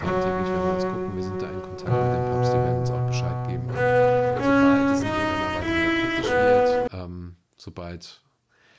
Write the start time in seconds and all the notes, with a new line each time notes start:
0.03 F#3
1.88 B2
3.75 B3
4.38 C#4
5.01 D#4
5.62 E4
6.26 B3